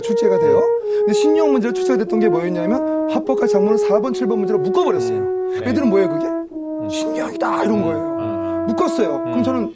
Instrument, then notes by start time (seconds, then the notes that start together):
horn
0.00 A#4
0.80 G#4
1.62 F#4
2.06 F4
2.43 D#4
3.24 G#4
4.04 F#4
5.65 E4
6.50 D#4
7.30 E4